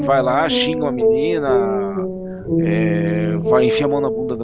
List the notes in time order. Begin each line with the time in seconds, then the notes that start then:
0.00 C#4
0.49 B3
0.98 A3
1.48 G3
1.94 F#3
2.47 E3
3.43 A3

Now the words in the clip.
vai lá, xinga uma menina, é, vai enfiar a mão na bunda de